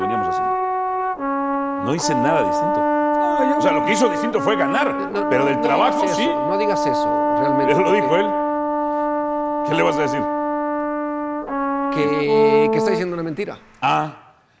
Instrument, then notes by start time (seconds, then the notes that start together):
trombone
0.00 F#4
1.17 C#4
2.01 D4
4.33 C#4
5.15 D4
11.48 C#4
12.25 A3